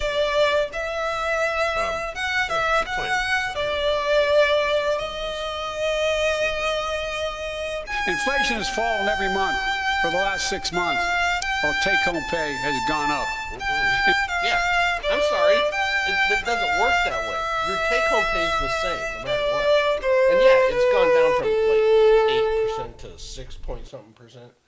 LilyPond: \new Staff \with { instrumentName = "violin" } { \time 4/4 \tempo 4 = 84 d''4 e''2 fis''8 e''8 | fis''4 d''2 dis''4~ | dis''2. gis''4 | g''2. f''4 |
g''4 a''2 g''4 | f''4 d''4 g''4 f''4 | e''2. d''4 | c''4 b'4 a'2 | }